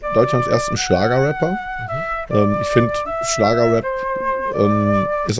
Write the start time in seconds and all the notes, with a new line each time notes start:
0.02 D5
0.75 F#5
1.88 E5
2.29 D5
3.05 E5
3.82 C5
4.53 D5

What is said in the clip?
Deutschlands ersten Schlagerrapper. Ähm, ich finde, Schlagerrap ähm, ist